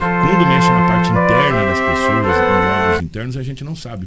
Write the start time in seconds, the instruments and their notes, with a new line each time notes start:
0.00 cello F3, trombone F4, flute A4, trumpet C5
1.13 flute B4, trumpet D5
1.47 cello C4, trombone G4, flute C5, trumpet E5
2.23 cello B3, trombone A4, trumpet F#5
2.65 cello A3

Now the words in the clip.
Quando mexe na parte interna das pessoas, em órgãos internos, a gente não sabe.